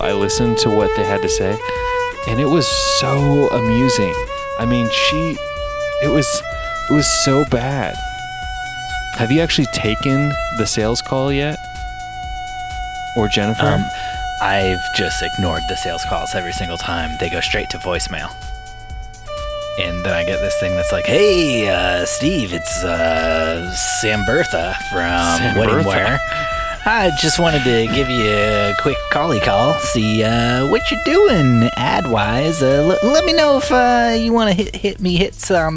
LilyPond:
\new Staff \with { instrumentName = "violin" } { \time 4/4 \tempo 4 = 56 a'4. b'8 cis''4 b'4 | cis''4 d''4 e''4 fis''4~ | fis''4 e''4 fis''2~ | fis''1~ |
fis''2 d''2~ | d''4 e''4 fis''4 g''4 | e''4 fis''4 e''4 d''4 | e''2 d''2 | }